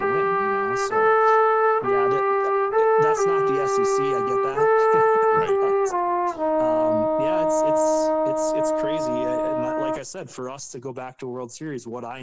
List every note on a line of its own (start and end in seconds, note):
0.00 0.90 G4
0.90 1.81 A4
1.83 2.72 G4
2.72 3.17 A4
3.17 4.53 G4
4.55 5.45 A4
5.45 5.90 G4
5.90 6.36 F4
6.36 9.99 D#4